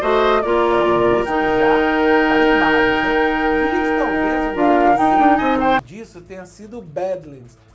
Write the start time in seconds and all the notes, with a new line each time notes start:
0.00 A3 F#4 C5 D#5
0.41 A#3 F4 A#4 D5
0.83 A#2
1.25 D#3 D#4 G5
4.11 D#4
4.53 D4 F4 F5
4.94 D#4 G5
5.18 D4
5.36 C4 D#5 G#5
5.59 C5 G5